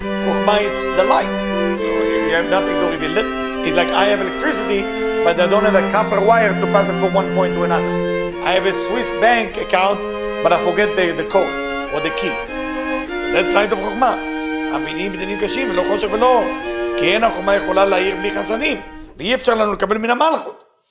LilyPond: <<
  \new Staff \with { instrumentName = "violin" } { \time 4/4 \tempo 4 = 101 d''4 e''4 d''4 c''4 | d''4 e''4 d''4 e''4 | f''4 e''4 f''2~ | f''4 c''4 cis''2 |
dis''2. f''4 | g''4 gis''4 f''4 g''4~ | g''4. gis''8 ais''4 gis''4~ | gis''4 g''2. | }
  \new Staff \with { instrumentName = "violin" } { \time 4/4 b'4 c''4 b'4 a'4 | g'1 | a'4 ais'2 a'8 g'8 | a'2 ais'2 |
c''2. cis''4~ | cis''4 c''4 ais'2~ | ais'2. c''4 | d''4 ais'2. | }
  \new Staff \with { instrumentName = "viola" } { \time 4/4 g'2~ g'8 f'8 e'4 | d'4 c'2.~ | c'4 g'4 c'2~ | c'4 f'2. |
gis'1 | ais'4 dis'4 f'4 dis'4~ | dis'2 f'4 dis'4 | f'4 dis'2. | }
  \new Staff \with { instrumentName = "cello" } { \time 4/4 g4 c'4 g4 a4 | b4 c'2 ais4 | a4 g4 f2~ | f2 ais2 |
gis2. cis'4 | ais4 c'4 d'4 dis'4~ | dis'2 d'4 c'4 | ais4 dis'2. | }
>>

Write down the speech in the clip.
Chokhmah, it's the light. So if you have nothing to reveal it, it's like I have electricity, but I don't have a copper wire to pass it from one point to another. I have a Swiss bank account, but I forget the, the code or the key. So that's light of חוכמה. הבינים בדינים קשים ולא חושך ולא, כי אין החוכמה יכולה להעיר בלי חסדים, ואי אפשר לנו לקבל מן המלכות.